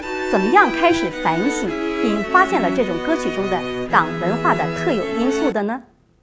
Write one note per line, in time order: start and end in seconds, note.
0.00 0.56 D#4
0.00 0.55 F#4
0.00 1.38 B4
0.00 0.55 A5
0.55 1.10 E4
0.55 1.11 E4
0.55 1.10 G5
1.11 1.66 B3
1.11 1.65 D#4
1.11 1.67 F#5
1.42 1.66 A4
1.65 2.21 C#4
1.65 2.21 E4
1.65 2.21 G#4
1.65 2.78 E5
2.21 2.48 A3
2.21 2.79 C#4
2.21 3.86 F#4
2.50 2.78 F#3
2.78 3.33 B3
2.78 4.99 B3
2.78 3.88 D#5
3.33 3.88 B2
3.88 4.98 E3
3.88 4.98 G#4
3.88 5.28 E5
4.98 5.52 A3
4.98 5.52 C#4
4.98 5.52 A4
5.28 5.52 F#5